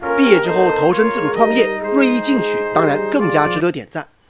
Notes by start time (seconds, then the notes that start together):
0.00 A#3 C#4 F4 A#4
0.24 G4
0.43 D#4 A4 C5
0.89 F4 A#4 C#5
1.14 G#3
1.35 G3 D#4 D#5
1.80 G#3 G#4 C5
2.72 G3
3.18 F4 D5
3.43 F3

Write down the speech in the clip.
毕业之后投身自主创业，锐意进取，当然更加值得点赞。